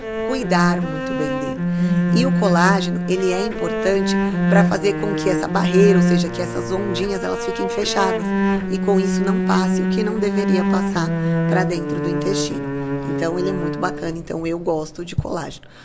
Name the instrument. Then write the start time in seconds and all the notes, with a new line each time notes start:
cello
0.00 A3
0.44 F3
0.82 C4
1.56 F3
3.12 A#3
3.54 A3
3.94 G3
4.32 F3
4.71 D#3
5.46 F3
6.26 A#2
7.04 A#3
7.84 A3
8.20 G3
8.60 F#3
10.15 G3
10.94 E3
11.74 D3
12.51 C#3
13.28 D3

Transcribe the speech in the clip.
cuidar muito bem dele. E o colágeno, ele é importante para fazer com que essa barreira, ou seja, que essas ondinhas, elas fiquem fechadas. E com isso não passe o que não deveria passar para dentro do intestino. Então ele é muito bacana, então eu gosto de colágeno.